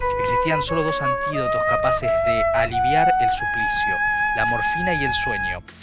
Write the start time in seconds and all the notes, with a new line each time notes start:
0.00 B4
0.67 C#5
1.32 D#5
2.01 E5
2.70 F#5
3.37 G#5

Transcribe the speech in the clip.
Existían solo dos antídotos capaces de aliviar el suplicio, la morfina y el sueño.